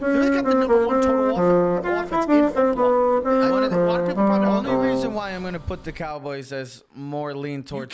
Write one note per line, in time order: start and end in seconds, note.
0.00 0.43 C#4
0.43 0.67 C4
0.67 0.88 A#3
0.88 1.34 C4
1.35 1.82 F3
1.82 2.05 F4
2.11 2.27 E4
2.27 2.50 D4
2.55 2.75 C4
2.75 3.21 B3
3.23 3.70 C4
3.70 4.15 F3
4.15 4.61 G3
4.65 5.11 C3